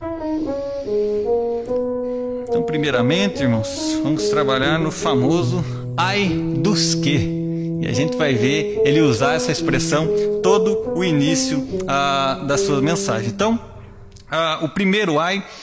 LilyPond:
\new Staff \with { instrumentName = "tuba" } { \time 4/4 \tempo 4 = 144 e'8 dis'8 cis'4 gis4 ais4 | b2 ais4 b4 | cis'4 dis'4 gis4 e8 fis8 | gis8 e8 b,2 e4~ |
e2. b4 | gis4 a4 b4 e4 | gis4 a4 b4 c'4 | fis2 g2 | }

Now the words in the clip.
Então, primeiramente, irmãos, vamos trabalhar no famoso ai dos que. E a gente vai ver ele usar essa expressão todo o início ah, da sua mensagem. Então, ah, o primeiro ai,